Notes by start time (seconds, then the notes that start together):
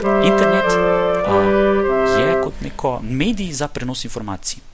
0.00 G3 G4 C5 E5
0.62 F3 A4 D5
1.23 G3 G4 B4
1.82 C3 C5 E5